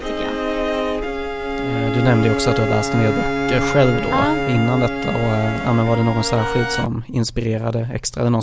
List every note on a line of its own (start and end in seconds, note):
0.00 1.02 C4
0.00 1.02 D#4
0.00 5.85 G#4
0.00 1.01 D#5
1.01 6.86 C#4
1.01 2.81 C#4
1.01 6.35 F5
2.81 4.83 C#3
4.83 5.85 C#4
5.85 6.86 A#3
5.85 6.86 A#4
6.37 6.86 F#5